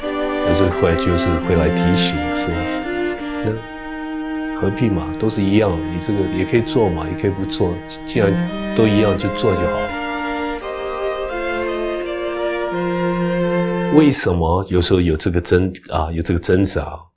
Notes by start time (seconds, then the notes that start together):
0.00 B3 D4 G4 D5
0.72 C4 E5
1.42 F3 A4 F5
2.13 A#3 D4 A#4
2.49 C4 D#4
2.82 D4 F4
3.18 A#3 D4
3.50 D#4 G5
4.96 D#3
8.13 F3
8.46 G3 D#5
9.19 G#3 C5 F5
9.88 A#3 D4 A#4
10.60 G4 C5 D#5
11.29 A3 F4 F5
11.67 D#5
12.02 A#3 D5
12.35 A#4
12.71 F3 C5
13.42 A4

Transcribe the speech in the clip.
但是后来就是会来提醒说，那何必嘛，都是一样，你这个也可以做嘛，也可以不做，既然都一样，就做就好。为什么有时候有这个挣啊，有这个挣扎？